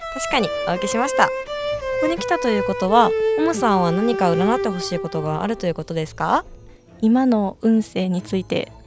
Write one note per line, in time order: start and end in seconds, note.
0.00 0.36 E5
0.37 0.73 D5
0.74 1.45 C5
1.46 1.80 D5
1.80 2.15 C5
2.16 2.87 B4
2.87 3.55 A4
3.55 5.69 G4